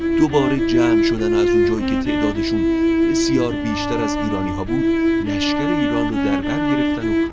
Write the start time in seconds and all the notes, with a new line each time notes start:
0.00 E4
0.29 D4
0.58 E4
1.19 F4
1.78 C4
2.05 D4
2.35 E4
3.48 D4
4.68 E4
5.25 D4
6.12 C#4
6.42 D4
7.01 E4